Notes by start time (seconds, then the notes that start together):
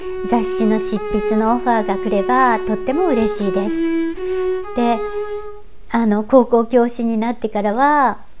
0.00 F#4
0.95 G#4
1.47 F#4
2.91 G#4
3.41 F#4
3.65 E4
4.16 F#4
4.63 G#4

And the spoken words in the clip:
雑誌の執筆のオファーが来ればとっても嬉しいです。であの高校教師になってからは